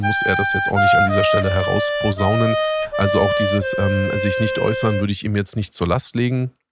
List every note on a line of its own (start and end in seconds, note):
0.02 0.74 G5
0.74 1.08 F5
1.08 1.43 D#5
1.43 2.15 D5
2.16 2.88 D#5
2.91 3.60 D5
3.60 5.05 C5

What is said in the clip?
muss er das jetzt auch nicht an dieser Stelle herausposaunen. Also auch dieses ähm, sich nicht äußern, würde ich ihm jetzt nicht zur Last legen.